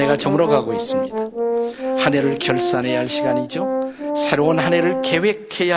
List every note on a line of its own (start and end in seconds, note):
0.00 0.21 A3
0.23 0.42 G3
0.42 0.64 A3
0.65 0.87 A#3
0.87 1.09 C4
1.09 1.31 A3
1.32 1.76 A#3
1.76 2.17 C4
2.17 2.39 A#3
2.40 2.84 F4
2.84 3.06 D#4
3.06 3.50 D4
3.50 3.93 C4
3.98 4.37 D4
4.37 5.24 C4